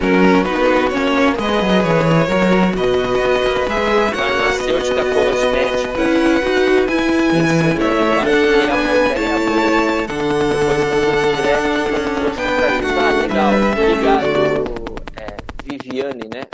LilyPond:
<<
  \new Staff \with { instrumentName = "violin" } { \time 4/4 \tempo 4 = 131 ais'4 b'4 cis''4 dis''4 | cis''2 dis''2 | e''4 fis''4 dis''2~ | dis''4 fis''2 gis''4~ |
gis''4 e''4 fis''4 gis''4 | a''2 fis''2~ | fis''2. g''4 | fis''4 e''2 d''4 | }
  \new Staff \with { instrumentName = "violin" } { \time 4/4 fis'2. b'4~ | b'4 ais'4 b'2~ | b'4 cis''4 b'2~ | b'1~ |
b'4 cis''4 a'4 b'4 | cis''2 a'2~ | a'2. b'4 | fis'4 b'4 a'8 g'8 fis'4 | }
  \new Staff \with { instrumentName = "viola" } { \time 4/4 cis'4 dis'4 cis'4 gis'4~ | gis'4 fis'2. | gis'4 fis'2.~ | fis'4 e'4 fis'4 e'4~ |
e'2 d'2 | e'2 d'2~ | d'1~ | d'2 cis'4 a4 | }
  \new Staff \with { instrumentName = "cello" } { \time 4/4 fis4 b4 ais4 gis8 fis8 | e4 fis4 b,4 b8 ais8 | gis4 ais4 b2~ | b4 cis'4 dis'4 e'4 |
e4 a4 d'8 cis'8 b4 | a2 d2~ | d4 d'4 cis'4 b4 | a4 g4 a4 d4 | }
>>